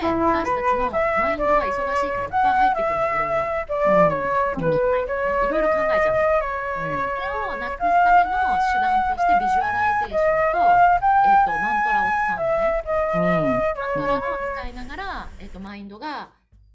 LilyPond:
\new Staff \with { instrumentName = "flute" } { \time 4/4 \tempo 4 = 131 e'4 b'4 e''4 d''8 cis''8~ | cis''4 fis''4 e''2 | d''4 cis''4 b'4 cis''4 | dis''2 cis''2~ |
cis''4 f''4 fis''2 | f''8 fis''8 gis''4 dis''4 f''4 | g''4 gis''2 e''4 | dis''2 cis''2 | }